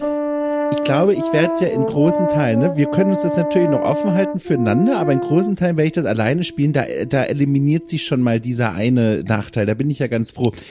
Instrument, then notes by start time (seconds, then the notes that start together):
horn
0.00 D4
1.11 E4
1.66 A3
1.93 D4
2.48 C#4
2.74 D4
4.44 F4
5.55 E4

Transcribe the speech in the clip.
ich glaube, ich werde es ja in großen Teilen, ne? Wir können uns das natürlich noch offen halten füreinander, aber in großen Teilen werde ich das alleine spielen. Da, da eliminiert sich schon mal dieser eine Nachteil. Da bin ich ja ganz froh.